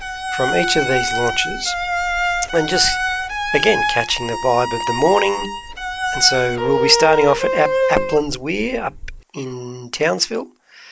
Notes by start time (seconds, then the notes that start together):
0.00 F#5
1.65 F5
2.49 F#5
3.29 G#5
4.08 A#5
5.76 F#5
6.56 A#4
7.38 C5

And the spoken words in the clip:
from each of these launches, and just again catching the vibe of the morning. And so we'll be starting off at Ap- Aplins Weir up in Townsville.